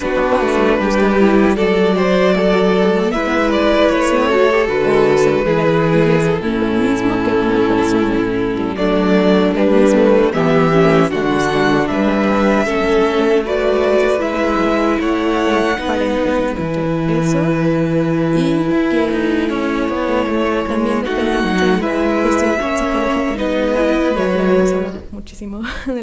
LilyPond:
<<
  \new Staff \with { instrumentName = "violin" } { \time 4/4 \tempo 4 = 77 b'2 d''2 | e''8 d''8 cis''4 b'2 | a'2.~ a'16 d''8.~ | d''16 b'4 e''4 fis''4 e''8.~ |
e''4~ e''16 d''4 e''4 fis''8.~ | fis''4~ fis''16 gis''2~ gis''8.~ | gis''2. fis''4 | e''2 dis''4 cis''4 | }
  \new Staff \with { instrumentName = "violin" } { \time 4/4 fis'4 g'4 a'8 c''8 a'4 | b'4. a'4. gis'4~ | gis'16 e'2. d'8.~ | d'4~ d'16 g'4 fis'4 b'8.~ |
b'16 a'4 b'2 cis''8.~ | cis''16 b'2.~ b'8.~ | b'4 cis''2 fis'4 | b'4 cis''4 b'2 | }
  \new Staff \with { instrumentName = "viola" } { \time 4/4 d'4. e'8 fis'2 | e'4. fis'16 g'16 fis'4 e'4~ | e'16 cis'2. a8.~ | a16 g8 a8 b8 cis'8 d'4.~ d'16~ |
d'16 cis'4 fis'4 e'4.~ e'16~ | e'16 dis'4 e'2~ e'8.~ | e'2. dis'4 | e'4 cis'4 dis'8 e'8 fis'4 | }
  \new Staff \with { instrumentName = "cello" } { \time 4/4 b8 a8 g4 fis2 | gis4 a4 d4 e4~ | e16 a,2. fis8.~ | fis16 g4 e4 d4 g8.~ |
g16 a2 gis4 a8.~ | a16 b4 e2~ e8. | e'8 dis'8 cis'8 b8 a8 gis8 a8 fis8 | gis4 ais4 b4 fis4 | }
>>